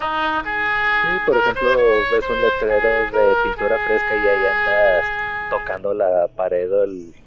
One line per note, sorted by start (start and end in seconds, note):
0.00 0.43 D#4
0.44 1.31 G#4
1.31 1.53 A#4
1.55 1.77 C5
1.77 2.21 C#5
2.21 2.65 C5
2.68 3.12 G#4
3.12 3.57 A#4
3.57 5.77 G#4